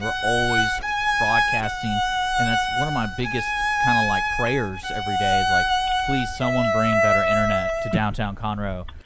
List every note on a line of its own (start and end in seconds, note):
0.00 0.80 F#5
0.82 1.62 G#5
1.62 3.22 F#5
3.23 4.82 G#5
4.82 6.40 F#5
6.40 8.00 E5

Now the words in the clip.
We're always broadcasting, and that's one of my biggest kind of like prayers every day is like, please, someone bring better internet to downtown Conroe